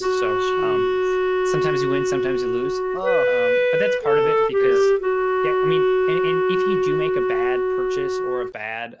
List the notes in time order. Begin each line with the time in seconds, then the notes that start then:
0.00 F#4
3.02 B4
4.02 A4
4.50 G4
4.99 F#4